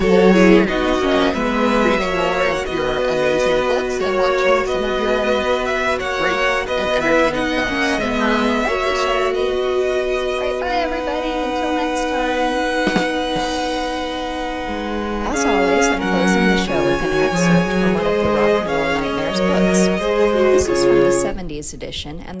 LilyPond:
<<
  \new Staff \with { instrumentName = "violin" } { \time 4/4 \tempo 4 = 90 cis''4 dis''4 e''4.~ e''16 fis''16 | dis''2 cis''4 dis''4~ | dis''8 e''8 fis''4 dis''8 e''8 fis''4 | e''2 dis''2 |
fis''1~ | fis''2. f''4 | fis''4 gis''2 dis''4 | f''8 dis''2~ dis''8 cis''4 | }
  \new Staff \with { instrumentName = "violin" } { \time 4/4 a'8 gis'8 fis'4 b'4 cis''4 | b'2 cis''4 b'4~ | b'4 cis''4 b'4 dis''4~ | dis''4 cis''4 b'2~ |
b'1~ | b'2. gis'4 | ais'4 cis''2 c''4 | cis''2 c''4 gis'4 | }
  \new Staff \with { instrumentName = "viola" } { \time 4/4 fis'8 e'8 dis'8 cis'8 b4 fis'4~ | fis'1~ | fis'2~ fis'8 e'8 dis'8 cis'8 | b4 fis'2. |
dis'1~ | dis'2. cis'4~ | cis'4 f'8 fis'8 gis'2~ | gis'4 ais'4 gis'8 fis'8 f'4 | }
  \new Staff \with { instrumentName = "cello" } { \time 4/4 fis4 b8 ais8 gis4 ais4 | b2 ais4 b4~ | b4 ais4 b4. ais8 | gis4 ais4 b2~ |
b1~ | b2 gis4 cis'4 | fis4 cis8 dis8 f8 fis8 gis4 | cis'4 fis4 gis4 cis4 | }
>>